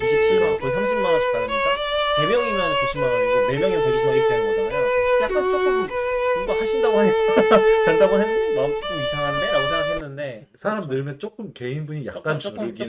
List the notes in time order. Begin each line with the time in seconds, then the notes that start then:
0.00 A4
0.60 B4
1.48 C#5
1.76 D5
2.35 C#5
2.94 B4
3.55 A4
4.70 B4
5.29 F#4
5.89 B4
6.46 A4
8.81 D5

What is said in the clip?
27만 원, 거의 30만 원씩 받으니까 세 명이면 90만 원이고 네 명이면 120만 원 이렇게 되는 거잖아요. 네. 약간 조금 뭔가 하신다고 하니 간다고 했는데 마음 좀 이상한데 라고 생각했는데 사람 늘면 조금 개인분이 약간 조금 조금 줄긴